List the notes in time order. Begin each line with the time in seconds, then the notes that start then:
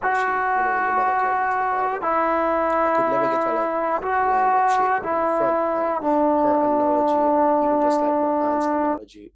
0.02 F#4
2.01 E4
4.02 F#4
5.03 E4
6.00 D4